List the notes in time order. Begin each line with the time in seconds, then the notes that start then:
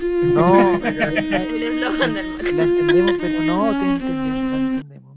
0.00 F4
0.80 D#4
2.40 F4
3.19 D#4
3.58 C#4
4.00 C4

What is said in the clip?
No, el eslogan del Mac. La entendemos, pero no te entendemos, la entendemos.